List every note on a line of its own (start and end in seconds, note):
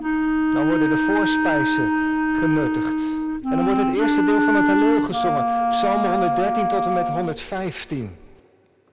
0.00 3.40 D#4
3.41 3.96 C4
3.96 5.09 D4
5.09 7.36 A#3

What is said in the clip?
Dan worden de voorspijzen genuttigd. En dan wordt het eerste deel van het Halleel gezongen. Psalm 113 tot en met 115.